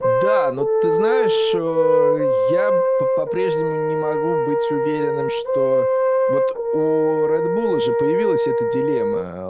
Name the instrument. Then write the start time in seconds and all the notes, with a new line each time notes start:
horn
0.00 C5
0.57 A4
1.64 B4
2.18 C5
3.27 A#4
5.45 C5
6.55 A#4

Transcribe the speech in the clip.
Да, но ты знаешь, э, я по-прежнему не могу быть уверенным, что вот у Red Bull же появилась эта дилемма.